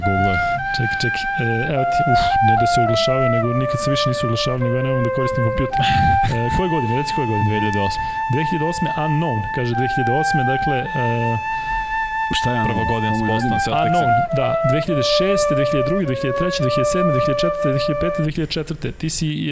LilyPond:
\new Staff \with { instrumentName = "flute" } { \time 4/4 \tempo 4 = 105 f''4 g''2 f''4 | g''8 f''8 e''4 d''2 | c''2 g''4 a''4~ | a''1~ |
a''4 g''2 a''4~ | a''2.~ a''8 g''8 | f''4 e''4 d''2 | cis''4 d''2. | }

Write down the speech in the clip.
googla. Čekaj, čekaj. E, evo ti, uf, ne da se oglašavaju, nego nikad se više nisu oglašavali, nego ja nemam da koristim kompjuter. E, koje godine? Reci koje godine? 2008. 2008. Unknown, kaže 2008. Dakle, e, Šta je Prva godina s Boston Celtics. Unknown, da. 2006, 2002, 2003, 2007, 2004, 2005, 2004. Ti si